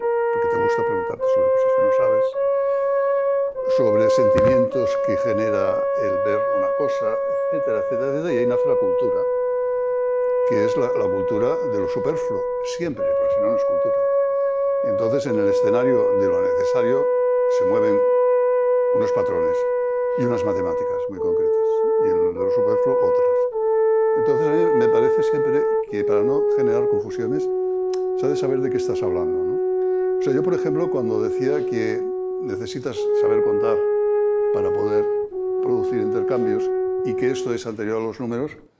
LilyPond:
\new Staff \with { instrumentName = "horn" } { \time 4/4 \tempo 4 = 51 ais'4 c''4 cis''4 c''4 | cis''2. b'4~ | b'2. cis''4~ | cis''4 b'2.~ |
b'2 a'4 b'4 | a'2 gis'4 fis'4~ | fis'1 | gis'2 fis'2 | }